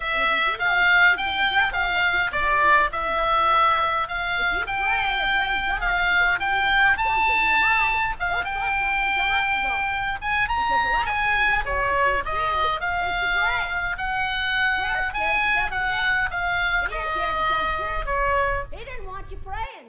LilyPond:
\new Staff \with { instrumentName = "oboe" } { \time 4/4 \tempo 4 = 103 e''4 f''4 g''4 f''4 | d''4 e''2 f''4 | g''2 f''4 g''4 | a''2 f''8 g''4.~ |
g''4. gis''8 ais''4 gis''4 | cis''4 dis''4 f''2 | fis''2 gis''4 fis''4 | f''4 dis''2 cis''4 | }